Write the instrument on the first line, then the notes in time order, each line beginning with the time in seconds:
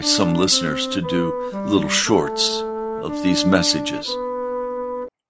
bassoon
0.00 D4
0.49 C4
1.01 B3
1.51 G3
2.04 A3
3.05 D4
4.05 B3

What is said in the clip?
some listeners to do little shorts of these messages.